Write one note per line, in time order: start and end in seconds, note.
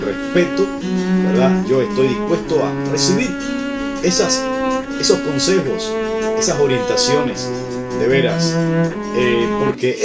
0.00 0.81 C#4
0.82 1.63 F#3
1.63 2.44 G#3
2.45 3.22 C#3
3.22 4.04 C#4
4.05 4.84 C4
4.84 5.65 C#4
5.66 6.47 A3
6.51 7.30 B3
7.30 8.09 B2
8.09 8.90 E3
8.93 9.74 G#3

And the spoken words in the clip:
respeto, ¿verdad? Yo estoy dispuesto a recibir esas, esos consejos, esas orientaciones, de veras, eh, porque